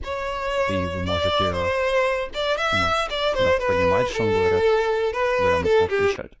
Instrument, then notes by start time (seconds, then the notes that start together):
violin
0.04 C#5
1.06 D5
1.52 C5
2.34 D5
2.57 E5
3.10 D5
3.34 C5
3.59 B4
4.13 A4
5.13 B4
5.63 A4
5.89 G4